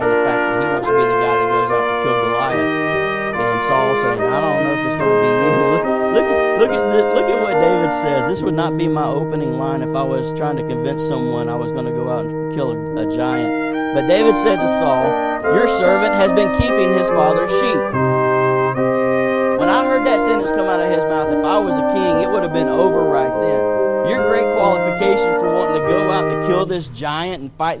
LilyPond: <<
  \new Staff \with { instrumentName = "trumpet" } { \time 4/4 \tempo 4 = 72 ais'4 c''4 d''4 dis''4 | d''4 dis''4 c''4 dis''4 | f''2 g''2~ | g''1 |
f''8 g''2 f''4 dis''8~ | dis''8 d''4 c''4 dis''4 f''8~ | f''8 g''2.~ g''8~ | g''4 f''4. dis''4. | }
  \new Staff \with { instrumentName = "horn" } { \time 4/4 f'2 ais'2~ | ais'2 gis'4 g'4 | c''4 ais'2.~ | ais'1~ |
ais'4. dis''4. d''4 | c''4 b'8 g'4 c''4. | ais'2 d''4 g'4 | c''2 ais'2 | }
  \new Staff \with { instrumentName = "trombone" } { \time 4/4 d'4 f'2 g'4 | f'4 dis'2.~ | dis'4 d'4 dis'2~ | dis'1~ |
dis'4 f'8 dis'8 d'8 c'8 d'8 dis'8 | g'8 gis'8 g'8 dis'4 g'4 f'8~ | f'8 dis'4. d'4 dis'4~ | dis'2 d'4 g'4 | }
  \new Staff \with { instrumentName = "tuba" } { \time 4/4 ais4 a4 ais4 dis8 g8 | ais8 gis8 g8 dis8 gis8 ais8 c'8 ais8 | gis4 ais4 dis2~ | dis2.~ dis8 dis'8~ |
dis'4 d'8 c'8 ais8 a8 b8 c'8~ | c'8 f8 g8 c4 c'4 d'8~ | d'8 dis'4 d'8 c'8 b8 c'8 ais8 | gis8 g8 gis8 f8 ais4 dis4 | }
>>